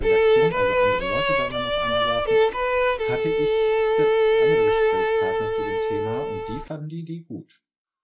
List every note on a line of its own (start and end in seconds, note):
0.02 0.50 A4
0.50 1.00 B4
1.00 1.50 C#5
1.51 2.26 D5
2.26 2.51 A4
2.53 2.98 B4
2.98 6.63 A4